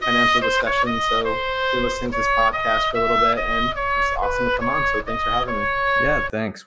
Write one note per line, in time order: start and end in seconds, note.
0.01 0.41 D#5
0.41 0.62 C5
0.65 0.85 C#5
0.85 1.24 D#5
1.24 2.08 C5
2.11 2.52 C#5
2.52 2.94 D#5
2.94 3.36 E5
3.36 3.75 D#5
3.75 4.17 C#5
4.21 4.59 B4
4.59 5.01 C#5
5.06 5.46 D#5
5.46 6.30 C#5